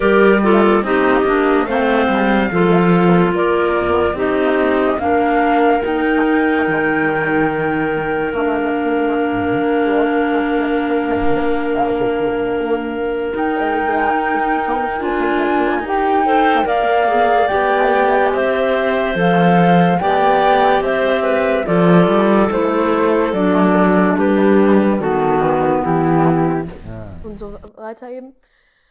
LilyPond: <<
  \new Staff \with { instrumentName = "flute" } { \time 4/4 \tempo 4 = 72 d''4 dis''4 f''2 | d''4 dis''4 f''4 g''4~ | g''2 f''2~ | f''1 |
g''2 gis''4 g''4 | f''4 g''4 e''4 f''4 | g''4 e''4 d''4 c''4 | d''4 b'4 a'8 b'8 g'4 | }
  \new Staff \with { instrumentName = "clarinet" } { \time 4/4 ais'8 a'8 g'4 c''4 a'4 | ais'4 g'4 ais'2~ | ais'1~ | ais'1~ |
ais'2.~ ais'8 c''8 | d''2 c''2 | d''4 c''8 b'8 a'2~ | a'4 g'4 fis'4 e'4 | }
  \new Staff \with { instrumentName = "clarinet" } { \time 4/4 g'8 f'8 dis'8 d'8 c'4 f'4~ | f'4 dis'4 d'4 dis'4~ | dis'2 d'2~ | d'1 |
dis'2 f'4 g'8 a'8 | ais'8 gis'8 g'2 a'4 | g'2 f'4 e'4 | d'2 b2 | }
  \new Staff \with { instrumentName = "cello" } { \time 4/4 g4 c'8 ais8 a8 g8 f4 | ais4 c'4 ais4 dis'4 | dis2 ais2~ | ais1 |
dis'2 d'4 dis'4 | ais4 b4 c'4 f4 | b4 c'4 f8 g8 a4 | fis4 g4 dis4 e4 | }
>>